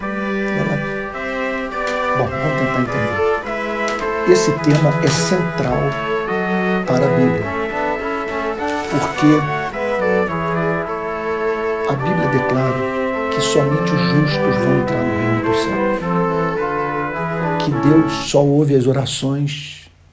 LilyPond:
<<
  \new Staff \with { instrumentName = "trumpet" } { \time 4/4 \tempo 4 = 105 d''2 e''4 d''4 | e''4 d''4 e''4 c''4 | b'2 cis''4 dis''4 | e''2. fis''4~ |
fis''4 e''8 d''8 cis''8 d''8 cis''4~ | cis''4 d''4 e''2 | d''2 e''4 c''4 | a'4 b'2 a'4 | }
  \new Staff \with { instrumentName = "viola" } { \time 4/4 b'2 c''4 d''4 | c''4 b'8 a'8 b'4 a'4 | gis'2 a'2 | gis'4 a'2. |
d''8 cis''8 b'8 a'8 gis'4 a'4~ | a'4 g'2 a'4~ | a'4 g'8 f'8 e'2 | a'2 gis'4 e'4 | }
  \new Staff \with { instrumentName = "trombone" } { \time 4/4 g'1~ | g'4 gis'8 a'8 e'2~ | e'2. fis'4 | b4 cis'8 d'8 e'8 cis'8 d'8 e'8 |
fis'4 b4 e'2~ | e'4 d'4 c'2~ | c'4 b2 a8 b8 | c'4 f'4 e'8 d'8 cis'4 | }
  \new Staff \with { instrumentName = "cello" } { \time 4/4 g2 c'4 b4 | c'4 f'4 gis4 a4 | e2 a4 fis4 | e4 a8 b8 cis'8 a8 d'8 cis'8 |
b8 a8 gis8 fis8 e4 a4~ | a4 b4 c'4 a4 | f4 g4 gis4 a8 g8 | f8 e8 d4 e4 a,4 | }
>>